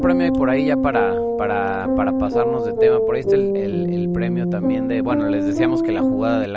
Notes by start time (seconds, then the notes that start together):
0.00 C4
0.91 A#3
1.84 C4
2.32 A#3
2.76 A3
3.25 G3
3.71 F3
4.62 C4
5.08 D4
5.56 E4
5.97 C4